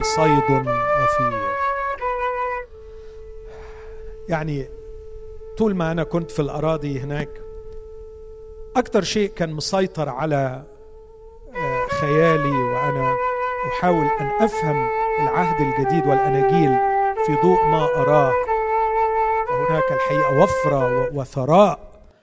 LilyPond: \new Staff \with { instrumentName = "flute" } { \time 4/4 \tempo 4 = 91 a'4 d''4 cis''4 b'4 | a'1~ | a'1~ | a'1~ |
a'4. b'8 cis''4 b'4~ | b'4 a'8 gis'8 a'2 | g'2 a'4 b'4 | a'4. b'8 c''4. b'8 | }